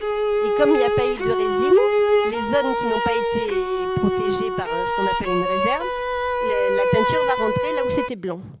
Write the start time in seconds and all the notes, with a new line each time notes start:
0.00 G#4
1.19 F#4
1.76 G#4
2.32 A#4
3.50 F#4
4.65 A#4
5.24 C#5
5.80 B4